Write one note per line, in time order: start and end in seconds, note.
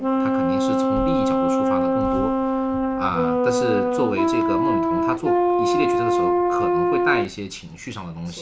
0.00 3.10 C4
3.11 4.13 B3
4.13 5.17 E4
5.19 7.25 F4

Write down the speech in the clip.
她肯定是从利益角度出发的更多。啊，但是作为这个孟雨桐，她做一系列决策的时候，可能会带一些情绪上的东西。